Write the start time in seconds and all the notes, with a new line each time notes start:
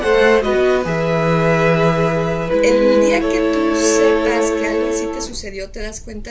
0.00 A3 A4 C5 F#5
0.41 B3 F#4 B4 D#5
0.84 E3 G#4 E5
2.49 G#3 E4 B4
3.20 A3 A4 C#5